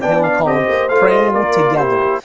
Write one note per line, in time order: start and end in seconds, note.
0.00 0.44 B3
0.00 0.45 D4
0.00 0.44 D5
0.00 0.22 G5
0.22 0.44 F5
0.44 0.67 C4
0.44 0.89 G4
0.44 1.31 C5
0.44 0.88 D#5
0.68 0.89 A#3
0.88 1.33 A3
0.88 1.78 F4
0.88 1.09 F5
1.09 1.31 D#5
1.31 2.20 A#3
1.31 1.75 A#4
1.31 1.76 D5
1.75 2.20 E4
1.75 2.19 G4
1.75 2.20 C5